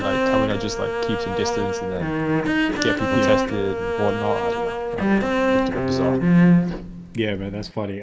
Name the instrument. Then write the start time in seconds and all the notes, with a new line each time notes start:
cello
0.00 C4
0.51 A#3
1.99 D#3
2.46 D#4
2.76 D4
2.98 C4
3.48 A#3
5.00 G3
5.21 C4
5.74 C3
6.20 F3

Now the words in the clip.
Like, can we not just like keep some distance and then get people yeah. tested and whatnot? I don't know. I don't know. Looked a bit bizarre. Yeah, man, that's funny.